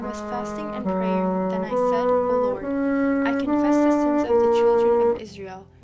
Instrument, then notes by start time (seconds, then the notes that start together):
bassoon
0.00 G#3
0.83 F#3
1.68 B3
2.60 C#4
3.45 D4
4.27 A#3